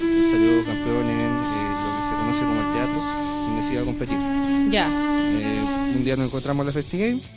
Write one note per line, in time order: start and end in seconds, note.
0.00 0.64 E4
0.64 4.05 D4
4.06 4.74 C#4
4.77 5.41 D4
5.41 6.09 C#4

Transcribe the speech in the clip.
él salió campeón en eh, lo que se conoce como el teatro, donde se iba a competir. Ya. Eh, un día nos encontramos en la FestiGame